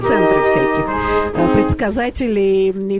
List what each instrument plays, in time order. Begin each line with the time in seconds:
0.00 bassoon D#3, saxophone D#4, viola G4, trumpet D#5
0.87 bassoon G#3, viola G#4, trumpet C5
1.32 bassoon G#2, saxophone C4, viola D#4, trumpet G#4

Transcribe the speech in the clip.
центры всяких э, предсказателей и